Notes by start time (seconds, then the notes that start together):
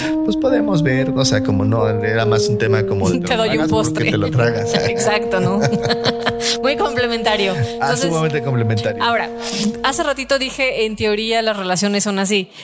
0.00 D#4
0.47 D4
0.88 C4
1.76 A#3
2.19 G#3
2.64 G3
3.03 F3
3.49 D#3
4.38 A#3